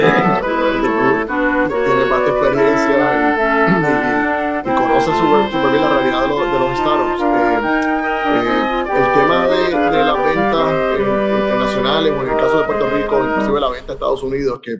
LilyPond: <<
  \new Staff \with { instrumentName = "flute" } { \time 4/4 \tempo 4 = 142 e''4 b'4 cis''4 b'4 | cis''4 d''4 e''4 fis''4 | e''4 fis''2 g''4 | a''4 g''2 a''4~ |
a''4 f''4 g''2 | gis''4 g''4 dis''4 f''4 | g''8 f''8 dis''4 d''2~ | d''4 dis''2. | }
  \new Staff \with { instrumentName = "oboe" } { \time 4/4 gis'8 a'8 b'4 a'4 fis'4 | cis''4. b'8 a'2~ | a'2. c''4~ | c''1~ |
c''4 ais'2 dis''4~ | dis''4 d''4. c''8 b'8 c''8 | d''4 c''4 b'2~ | b'4 ais'4 c''4 ais'4 | }
  \new Staff \with { instrumentName = "clarinet" } { \time 4/4 b4 e'2 d'4 | fis'2 e'4 d'4 | cis'4 d'2 e'4 | f'4 e'2 f'4~ |
f'2 dis'4 ais'4 | dis'8 f'8 g'2 gis'4 | g'1~ | g'2 gis'4 dis'4 | }
  \new Staff \with { instrumentName = "bassoon" } { \time 4/4 e8 fis8 gis4 a4 b4 | ais4 b4 cis'4 d'4 | a4 d4 d'4 c'8 ais8 | a8 g8 c'2 f'4 |
dis'4 d'4 dis'4. d'8 | c'4 b4 c'8 dis'8 d'8 c'8 | b8 g8 c'4 g2~ | g4 dis4 gis4. g8 | }
>>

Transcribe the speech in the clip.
Eh, obviamente tú tienes vasta experiencia y, y, y conoces súper super bien la realidad de, de los startups. Eh, el tema de, de las ventas internacionales o en el caso de Puerto Rico, inclusive la venta a Estados Unidos, que